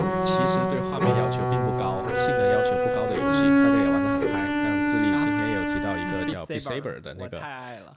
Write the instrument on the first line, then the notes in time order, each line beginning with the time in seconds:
double bass
0.00 F#3
1.04 B2
2.11 B3
3.17 C#4
4.24 D4